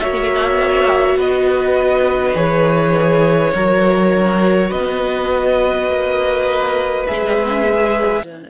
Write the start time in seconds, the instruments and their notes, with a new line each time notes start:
0.00 cello A#3, viola F#4, violin C#5 E5
1.16 cello B3, violin B4 D#5
2.34 cello E3, viola G#4, violin C#5
3.53 cello F#3, viola F#4, violin A#4
4.69 cello B3, violin B4 D#5
5.87 cello A#3
7.07 cello G#3, viola G#4, violin E5